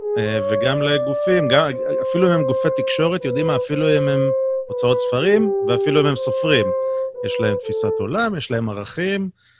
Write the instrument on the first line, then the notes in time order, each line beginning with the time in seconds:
horn
0.00 G#4
0.24 C#5
0.71 D5
1.70 C5
3.19 B4
3.70 C5
4.67 B4
5.16 G4
6.13 C5
7.14 B4
7.63 A4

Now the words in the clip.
אה, וגם לגופים, גם, אפילו אם הם גופי תקשורת, יודעים מה, אפילו אם הם הוצאות ספרים, ואפילו אם הם סופרים. יש להם תפיסת עולם, יש להם ערכים,